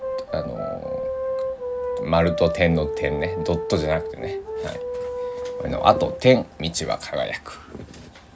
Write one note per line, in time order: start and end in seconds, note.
0.00 0.26 C5
0.27 0.53 D5
0.55 0.81 E5
0.82 1.58 C5
1.58 2.10 B4
2.14 2.62 D5
2.62 4.18 A4
4.19 4.44 G4
4.44 4.70 A4
4.70 5.73 B4
5.73 6.25 C5